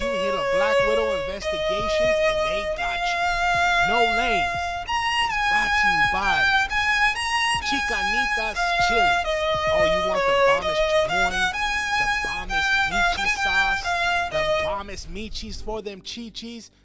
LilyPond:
\new Staff \with { instrumentName = "violin" } { \time 4/4 \tempo 4 = 130 cis''2. dis''4~ | dis''2 f''2~ | f''2~ f''8 ais''4 gis''8~ | gis''4. g''4 gis''4 ais''8~ |
ais''8 gis''2 f''4. | dis''2 cis''4 dis''4 | f''8 fis''8 gis''2 g''4 | f''8 g''16 gis''16 g''4 f''4 dis''4 | }